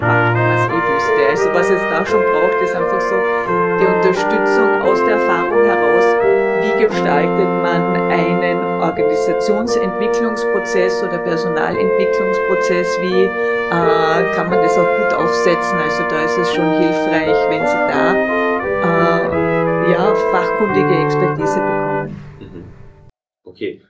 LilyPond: <<
  \new Staff \with { instrumentName = "trumpet" } { \time 4/4 \tempo 4 = 87 ais'8 c''8 d''4 dis''4 c''4 | d''4 c''4 ais'4 c''4 | d''4 e''4 f''2~ | f''2 d''2~ |
d''4 c''2 d''4 | dis''4 f''4 d''2 | g''4 f''4 dis''4 d''4 | e''8 d''8 c''2 b'4 | }
  \new Staff \with { instrumentName = "horn" } { \time 4/4 f'4 ais'2 c''4~ | c''8 ais'8 a'4 g'4 f'4~ | f'4 g'4 a'2~ | a'4 c''4 ais'2~ |
ais'4 c''2 ais'4~ | ais'4 c''4 ais'2~ | ais'4 c''8 d''8 g'8 a'8 b'4~ | b'2 a'4 g'4 | }
  \new Staff \with { instrumentName = "trombone" } { \time 4/4 d'8 dis'8 f'4 g'4 f'4~ | f'4. dis'8 d'4 c'4 | ais2 c'2~ | c'4 f'2.~ |
f'1 | g'4 f'2. | dis'4. d'8 dis'8 f'8 g'4 | gis'4 e'4 fis'4 d'4 | }
  \new Staff \with { instrumentName = "tuba" } { \time 4/4 ais,4 ais8 a8 g4 a4 | ais4 f4 g4 a4 | ais4 g4 f2~ | f4 a4 ais2~ |
ais4 a2 ais4 | a8 g8 a4 ais2 | dis'4 a8 b8 c'4 g8 f8 | e4 a4 d4 g4 | }
>>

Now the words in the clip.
gemacht, wenn man es eh wüsste. Also was es da schon braucht, ist einfach so die Unterstützung aus der Erfahrung heraus, wie gestaltet man einen Organisationsentwicklungsprozess oder Personalentwicklungsprozess, wie äh, kann man das auch gut aufsetzen. Also da ist es schon hilfreich, wenn Sie da äh, ja fachkundige Expertise bekommen. Mhm. Okay,